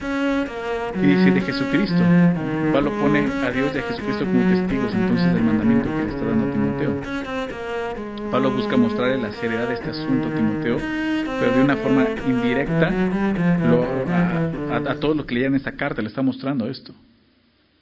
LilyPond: \new Staff \with { instrumentName = "cello" } { \time 4/4 \tempo 4 = 128 cis'4 ais4 fis4 cis'4 | f4 dis4 gis4 cis'8 c'8 | ais8 gis8 fis4 gis8 fis8 f8 dis8 | cis8 dis8 cis2 cis'8 c'8 |
ais4 gis2. | ais4 dis2 dis'4 | c'4 a4 ais4 e8 fis8 | g8 f8 e8 c8 f8 e8 d4 | }